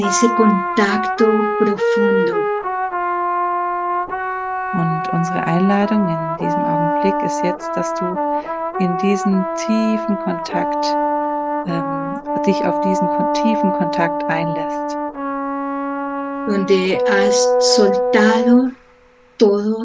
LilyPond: \new Staff \with { instrumentName = "trombone" } { \time 4/4 \tempo 4 = 103 f'4. fis'8 gis'4 ais'4 | gis'8 fis'8 f'2 fis'4~ | fis'2 e'4 d'4~ | d'4 e'4 d'8 e'8 fis'4 |
e'2 d'2 | cis'4 d'2.~ | d'2 cis'2~ | cis'4 b2. | }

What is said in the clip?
ese contacto profundo Und unsere Einladung in diesem Augenblick ist jetzt, dass du in diesen tiefen Kontakt, ähm, dich auf diesen tiefen Kontakt einlässt, donde has soltado todo